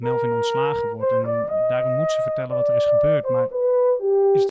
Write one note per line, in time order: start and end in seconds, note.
0.02 0.99 A#4
0.99 1.24 C5
1.25 1.48 D5
1.48 2.48 D#5
2.49 3.24 D5
3.24 3.49 C5
3.51 3.99 B4
3.99 4.49 G4